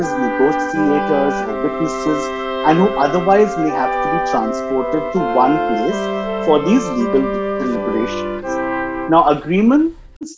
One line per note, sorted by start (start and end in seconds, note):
0.00 0.73 B3
0.00 0.73 D4
0.00 0.73 G4
0.00 1.46 G5
0.73 1.46 G3
0.73 5.13 G4
0.73 1.46 B4
1.46 3.67 C4
1.46 3.66 C5
1.46 3.29 E5
3.32 3.68 F5
3.67 4.40 B3
3.67 4.40 D5
3.67 4.41 G5
4.40 4.75 C4
4.40 7.69 C5
4.40 5.14 E5
4.75 5.11 B3
5.14 5.87 A3
5.14 5.87 F4
5.14 5.87 F5
5.87 6.60 G3
5.87 6.23 G4
5.87 6.60 E5
6.23 6.96 A4
6.60 6.96 F3
6.60 8.41 D5
6.96 7.69 G3
6.96 8.06 G4
7.69 8.43 G2
7.69 8.42 B4
8.07 8.43 F4
8.41 9.16 C3
8.41 9.16 E4
8.41 9.15 G4
8.41 9.14 C5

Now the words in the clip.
as negotiators or witnesses and who otherwise may have to be transported to one place for these legal de deliberations. Now, agreements